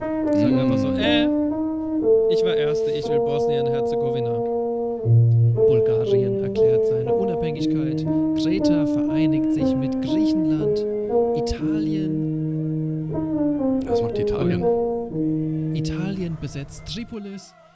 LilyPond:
\new Staff \with { instrumentName = "tuba" } { \time 4/4 \tempo 4 = 119 dis'8 d'8 c'4 d'4 dis'4 | a2 ais2~ | ais2 ais,4 a4 | g4 a4 ais4 dis4 |
dis'4 d'4 dis'4 c'4 | dis'4 gis4 ais4 dis4~ | dis2 dis'8 d'8 c'8 ais8 | gis8 f8 ais4 dis2 | }